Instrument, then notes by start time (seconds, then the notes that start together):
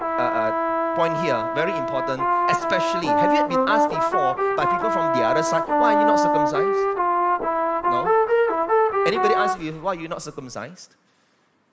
trombone
0.00 E4
2.18 F4
2.60 E4
3.06 D4
3.48 C4
3.68 D4
3.92 E4
4.12 F#4
4.37 G4
4.60 F4
4.80 E4
5.68 D4
6.53 G4
6.96 F4
7.42 E4
7.83 F4
8.05 A4
8.28 A#4
8.49 E4
8.68 A4
8.92 G4
9.14 F#4